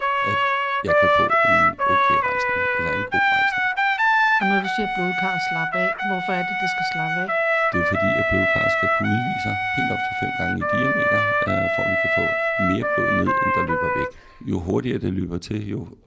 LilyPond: \new Staff \with { instrumentName = "trumpet" } { \time 4/4 \tempo 4 = 136 cis''2 d''4 e''4 | cis''4 b'2 g''4 | fis''8 g''8 a''4 g''8 fis''4.~ | fis''4 e''8 fis''2~ fis''8~ |
fis''8 e''4 d''8 e''2~ | e''8 fis''2.~ fis''8 | d''2 e''2~ | e''4 d''4 c''4 b'4 | }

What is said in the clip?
at jeg kan få en okay rejsning, eller en god rejsning. Og når du siger blodkar slappe af, hvorfor er det, det skal slappe af? Det er fordi, at blodkar skal kunne udvise helt op til fem gange i diameter, øh, for at vi kan få mere blod ned, end der løber væk. Jo hurtigere det løber til, jo